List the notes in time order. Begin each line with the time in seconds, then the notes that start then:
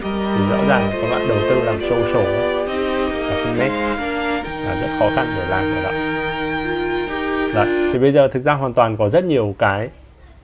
0.00 G3 G4 A#4 D#5
0.90 A3 F4 C5
1.79 B3 G4 D5
2.66 C4 D#4 D#5
3.10 A#3
3.56 G#3 C5 F5
3.97 A#3 D4 A#4
4.43 D#3 D#4 G5
6.63 F4
7.06 D#4 G4
7.51 D4 F4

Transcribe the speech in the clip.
Thì rõ ràng là các bạn đầu tư làm social ấy là không nên. Là rất khó khăn để làm ở đó. Đấy, thì bây giờ thực ra hoàn toàn có rất nhiều cái,